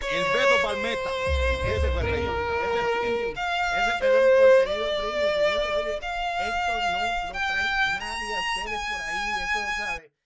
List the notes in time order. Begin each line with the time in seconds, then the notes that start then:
0.01 C#5
0.67 C5
2.01 A#4
3.36 F5
4.00 C5
4.66 D5
6.02 F5
7.33 G5
8.00 A#5
8.66 G#5